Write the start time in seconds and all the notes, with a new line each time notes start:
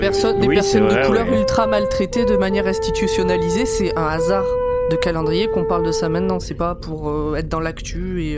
0.00 G4
1.24 C5
2.11 B4
2.48 A4
4.13 B4
5.20 A4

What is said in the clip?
personnes, des Oui, personnes de couleur ouais. ultra maltraitées de manière institutionnalisée, c'est un hasard de calendrier qu'on parle de ça maintenant. C'est pas pour euh, être dans l'actu et.